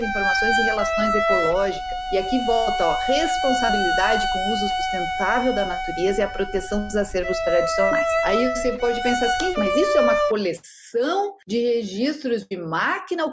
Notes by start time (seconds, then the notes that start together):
0.00 G5
0.78 E5
1.54 F#5
7.22 E5
8.78 F#5
9.55 D5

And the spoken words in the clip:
informações e relações ecológicas. E aqui volta, ó, responsabilidade com o uso sustentável da natureza e a proteção dos acervos tradicionais. Aí você pode pensar assim, mas isso é uma coleção de registros de máquina, o